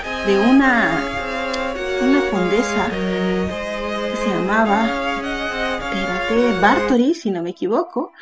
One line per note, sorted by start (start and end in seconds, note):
0.00 0.58 C4
0.00 1.73 G#4
0.00 0.60 D#5
0.00 0.61 G#5
0.58 1.15 C#4
0.58 3.48 C#5
0.58 1.75 F5
1.18 1.76 C4
1.74 2.32 A#3
1.74 2.32 F#4
1.74 2.32 F#5
2.32 2.89 G#3
2.32 2.90 G#4
2.32 2.89 F5
2.89 3.48 F#3
2.89 3.48 A#4
2.89 4.62 D#5
3.48 4.66 G#3
3.48 6.36 G#4
3.48 4.64 C5
4.65 5.50 C#4
4.65 5.23 C#5
4.65 5.22 F5
5.22 5.80 D#5
5.22 5.80 F#5
5.50 5.78 C4
5.80 6.06 C#4
5.80 6.63 C#5
5.80 6.35 F5
6.06 6.35 F4
6.35 6.67 A#3
6.35 6.65 F#4
6.35 6.93 F#5
6.63 6.94 G#3
6.63 6.94 G#4
6.63 6.92 C5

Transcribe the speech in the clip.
de una, una condesa que se llamaba, espérate, Bartori, si no me equivoco,